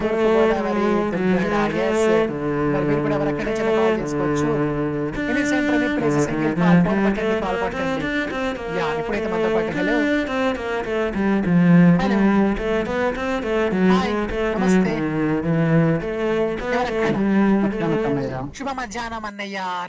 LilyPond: \new Staff \with { instrumentName = "cello" } { \time 4/4 \tempo 4 = 105 a4 gis4 fis8 gis8 a4 | d2 a4 d4~ | d4 d'4. d8 dis8 f8 | g8 a8 ais8 c'8 d'8 c'8 ais4 |
a4 d'4 c'8 ais8 a8 g8 | f4 g4 a8 b8 c'8 a8 | fis8 gis8 a8 fis8 dis4 e4 | a4 b8 a8 g4 a4 | }